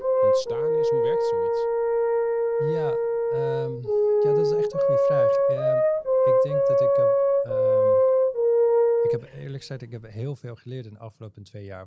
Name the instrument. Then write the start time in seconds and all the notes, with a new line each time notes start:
horn
0.00 C5
0.46 A#4
3.84 G#4
4.72 C#5
5.56 D#5
6.04 C5
6.48 C#5
7.48 C5
8.34 A#4